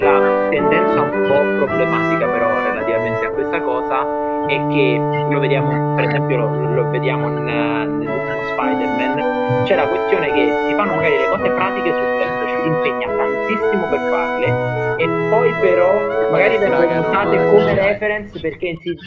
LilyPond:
<<
  \new Staff \with { instrumentName = "trumpet" } { \time 4/4 \tempo 4 = 108 g'4 a'4 b'4 e''4 | d''4 e''4 fis''2~ | fis''1~ | fis''2~ fis''8 e''4 fis''8~ |
fis''8 g''2 fis''4 e''8~ | e''8 dis''2. e''8~ | e''8 fis''2~ fis''8 e''4~ | e''4 fis''2 e''4 | }
  \new Staff \with { instrumentName = "horn" } { \time 4/4 d'2. e'4 | b'4 a'2.~ | a'1~ | a'1~ |
a'8 b'4 a'2 ais'8~ | ais'8 b'2.~ b'8~ | b'8 a'8 b'4. a'8 gis'4 | cis''2 b'8 a'8 gis'4 | }
  \new Staff \with { instrumentName = "trombone" } { \time 4/4 b4 a4 g4 g'4 | fis'4 e'4 d'2~ | d'1~ | d'2~ d'8 e'4 d'8~ |
d'4. e'4 d'4 e'8~ | e'8 fis'2. e'8~ | e'2 dis'4 e'4~ | e'2 dis'4 b4 | }
  \new Staff \with { instrumentName = "tuba" } { \time 4/4 g4 fis4 g4 e4 | b4 cis'4 d'2 | d1~ | d4. d'4 cis'4 c'8~ |
c'8 b4 cis'4 d'4 cis'8~ | cis'8 b2. gis8~ | gis8 a8 b4 b,4 e4 | a8 gis8 a4 b4 e4 | }
>>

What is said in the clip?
la tendenza un po' problematica però relativamente a questa cosa è che lo vediamo per esempio lo, lo vediamo in, nell'ultimo Spider-Man. C'è la questione che si fanno magari le cose pratiche sul set ci si impegna tantissimo per farle e poi però magari vengono usate come reference perché in,